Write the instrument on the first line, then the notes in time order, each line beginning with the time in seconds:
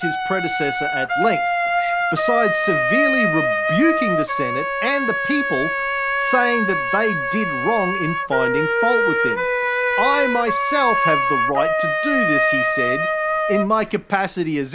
trumpet
0.00 F#5
1.09 F5
2.16 D#5
4.27 C#5
8.30 A#4
9.36 B4
10.46 C#5
11.55 D#5